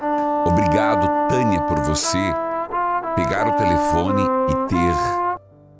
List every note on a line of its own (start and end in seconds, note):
0.00 2.02 D4
2.02 2.70 E4
2.71 3.02 F4
3.02 3.36 E4
3.37 4.05 D4
4.05 4.71 C4
4.71 5.37 F4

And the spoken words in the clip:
Obrigado, Tânia, por você pegar o telefone e ter